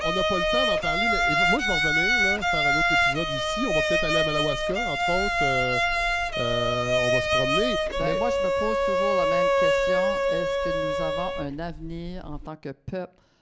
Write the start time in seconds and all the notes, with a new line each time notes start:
0.00 D#5
0.82 F5
1.58 F#5
2.41 F5
3.14 D#5
4.74 F5
6.31 D#5
7.91 C#5